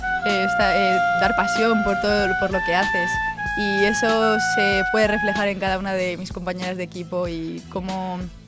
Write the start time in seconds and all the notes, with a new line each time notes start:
0.00 F#5
0.20 F5
2.06 F#5
2.51 A5
3.36 G#5
4.20 F#5
5.04 G#5